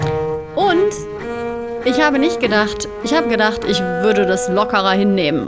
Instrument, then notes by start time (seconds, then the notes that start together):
double bass
0.00 D#3
0.60 G#3
1.21 A#3
1.83 B3
2.12 A#3
2.44 G#3
3.02 A#3
3.65 B3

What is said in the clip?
Und ich habe nicht gedacht, ich habe gedacht, ich würde das lockerer hinnehmen.